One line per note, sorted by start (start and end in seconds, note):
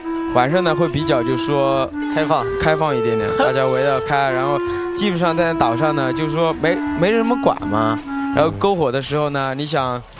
0.00 0.47 E4
0.47 0.94 F4
0.94 1.88 E4
1.88 2.36 D4
2.38 2.85 G4
2.85 4.26 A4
4.26 5.20 F4
5.20 6.60 E4
6.60 7.07 D4
7.07 7.54 C#4
7.59 8.02 D4
8.02 8.49 C#4